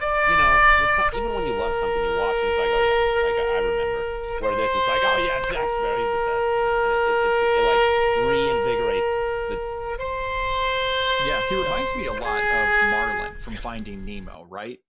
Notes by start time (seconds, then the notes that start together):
0.00 D5
1.12 A#4
4.41 C5
5.55 A#4
9.98 C5
12.23 G#4